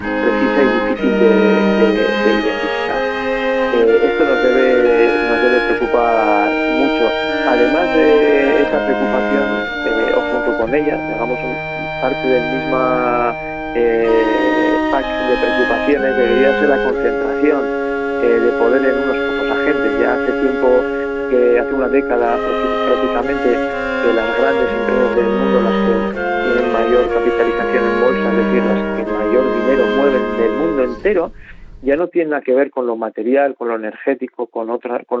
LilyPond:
<<
  \new Staff \with { instrumentName = "oboe" } { \time 4/4 \tempo 4 = 62 gis'4 dis''2. | f''4 gis''4 g''2~ | g''4 f''2 g''4~ | g''2~ g''8 ais''4 gis''8~ |
gis''8 fis''4 f''2~ f''8~ | f''2. dis''4 | f''2 dis''4 f''8 dis''8 | cis''2 c''2 | }
  \new Staff \with { instrumentName = "clarinet" } { \time 4/4 dis'4 ais'4 c''8 cis''8 c''4 | ais'1 | c''2 ais'2~ | ais'2~ ais'8 dis''4.~ |
dis''8 c''4 cis''2~ cis''8~ | cis''2. dis''4 | cis''2. c''4 | ais'2 gis'2 | }
  \new Staff \with { instrumentName = "horn" } { \time 4/4 c'4 dis'4 gis'2 | f'2 dis'2~ | dis'2 d'4 dis'4~ | dis'2~ dis'8 fis'4 dis'8~ |
dis'8 gis'2.~ gis'8~ | gis'1~ | gis'4 ais'2 f'4~ | f'4 dis'2. | }
  \new Staff \with { instrumentName = "cello" } { \time 4/4 gis4 g4 gis8 ais8 c'4 | d'2 dis'4. d'8 | c'8 ais8 gis4 ais4 dis4~ | dis2~ dis8 dis'4 c'8~ |
c'8 gis4 cis'2~ cis'8~ | cis'2. c'4 | cis'8 c'8 ais8 gis8 g4 a4 | ais8 gis8 g4 gis2 | }
>>